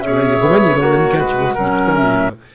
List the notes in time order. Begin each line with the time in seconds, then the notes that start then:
0.00 C#4 G#4 C#5 E5
0.40 B3
0.78 A#3 F#4 F#5
1.17 G#3 B4
1.54 F#3 C#4 A#4
1.96 E5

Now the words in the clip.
Tu vois, et Roman, il est dans le même cas, tu vois, on s'est dit putain, mais.